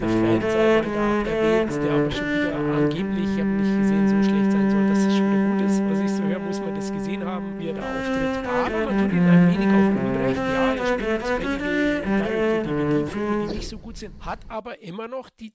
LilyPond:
\new Staff \with { instrumentName = "cello" } { \time 4/4 \tempo 4 = 142 a,4 a4 gis4 a4 | d4 d'4 d4 g4~ | g1~ | g1~ |
g2~ g8 c'4. | b8 a8 g8 f4 g4 c8~ | c8 c'4 b8 a8 b8 cis'8 d'8~ | d'8 g8 a4 d4 gis4 | }